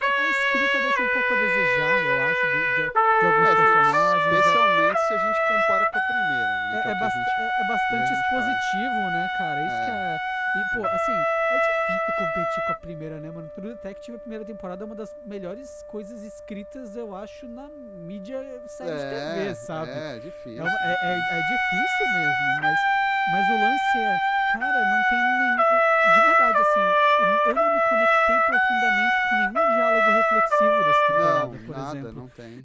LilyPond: \new Staff \with { instrumentName = "trumpet" } { \time 4/4 \tempo 4 = 61 cis''4 b'2 a'4 | d''4 e''4 fis''2~ | fis''2. e''4~ | e''4 d''2.~ |
d''1~ | d''4 fis''2 g''4~ | g''4 fis''4 e''4 d''4 | e''4 fis''4 e''4 d''4 | }